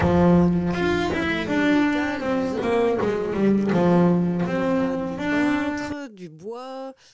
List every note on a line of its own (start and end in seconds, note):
0.00 0.73 F3
0.73 1.10 F4
1.12 1.47 E4
1.47 2.20 D4
2.20 2.57 C4
2.61 2.98 A#3
3.01 3.33 G#3
3.33 3.70 G3
3.72 4.46 F3
4.46 5.18 C4
5.18 5.92 D4